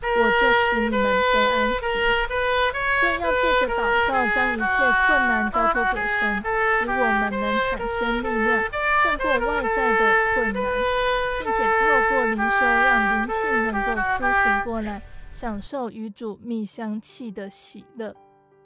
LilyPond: \new Staff \with { instrumentName = "oboe" } { \time 4/4 \tempo 4 = 131 ais'2 b'2 | ais'4 b'4 cis''4 b'4 | ais'4 gis'4 fis'2 | e'8 fis'8 gis'4 a'4 g'4 |
c''4 ais'4 a'4 d''4 | c''8 ais'8 a'2 b'4~ | b'4 a'2 g'4~ | g'4 a'4 g'8 fis'8 g'4 | }